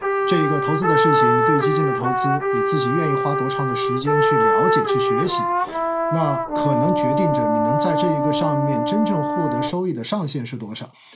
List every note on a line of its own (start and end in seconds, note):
0.01 0.82 G4
0.82 1.60 A4
1.60 2.00 G4
2.03 2.40 F#4
2.40 4.02 G4
4.06 4.86 A4
4.86 5.26 G4
5.27 5.67 F4
5.68 6.48 E4
6.48 9.72 D4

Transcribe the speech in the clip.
这一个投资的事情，你对基金的投资，你自己愿意花多长的时间去了解、去学习，那可能决定着你能在这一个上面真正获得收益的上限是多少。